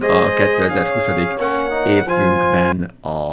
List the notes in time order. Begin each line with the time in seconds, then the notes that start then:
0.00 G#3 G#4 C5 D#5
0.69 C#4 C#5 F5
1.38 A#3 C#4 F#5
1.70 D#4
2.05 F3 F4 C5 G#5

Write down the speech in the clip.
a 2020. évünkben a